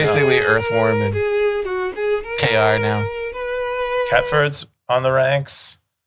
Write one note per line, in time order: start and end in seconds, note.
0.02 0.56 G#4
0.56 1.11 A#4
1.13 1.64 G#4
1.64 1.92 F#4
1.95 2.23 G#4
2.23 3.32 A#4
3.32 4.41 B4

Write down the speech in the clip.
basically Earthworm and KR now. Catford's on the ranks.